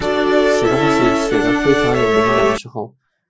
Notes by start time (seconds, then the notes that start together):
0.00 D4 F#4 A4 D5
0.64 C#4 E4 E5
1.30 D4 F#5
1.62 A4 D5
1.93 A3 C#5 E5
2.25 G4